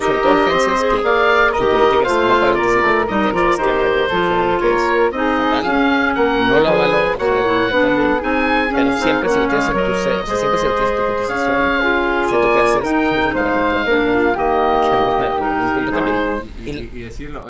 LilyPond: <<
  \new Staff \with { instrumentName = "oboe" } { \time 4/4 \tempo 4 = 117 dis''2 f''4 dis''4 | f''4 d''4 dis''8 d''8 c''4~ | c''4 cis''4 dis''4 f''4 | fis''4 gis''4 fis''2 |
gis''4 f''4 fis''8 f''8 dis''4~ | dis''2 f''2 | gis''4 g''4 f''2 | dis''2 ais'4 c''4 | }
  \new Staff \with { instrumentName = "flute" } { \time 4/4 ais'4 c''4 d''4 ais'4 | c''4 ais'2. | a'4 ais'4 gis'2 | ais'4 b'4 cis''4 b'8 a'8 |
gis'2 cis''2 | c''2 cis''4 gis'4 | d''4 ais'4 c''4 ais'8 f'8 | g'2. gis'4 | }
  \new Staff \with { instrumentName = "clarinet" } { \time 4/4 g'4. gis'4. g'4 | f'2 dis'8 f'8 g'4 | f'2 dis'4 cis'4~ | cis'4 gis'4 fis'8 e'8 d'4 |
dis'4 cis'8 dis'8 cis'4 ais'4 | gis'2. f'4~ | f'4 dis'2 d'4 | ais2 dis'2 | }
  \new Staff \with { instrumentName = "bassoon" } { \time 4/4 dis'8 d'8 c'4 ais4 dis4 | a4 ais8 a8 g8 f8 dis4 | f4 ais4 c'4 cis'4 | ais4 f4 ais4 b4 |
c'4 cis'8 c'8 ais8 gis8 fis4 | gis2 cis'2 | ais4 dis'4 gis4 ais4 | dis2. gis4 | }
>>